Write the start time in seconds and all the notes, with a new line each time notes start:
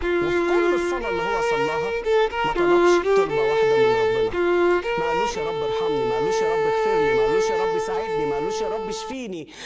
0.01 F4
1.01 A#4
2.04 A4
2.30 A#4
2.55 F4
3.03 G4
3.29 A4
4.32 F4
4.82 A#4
5.34 A4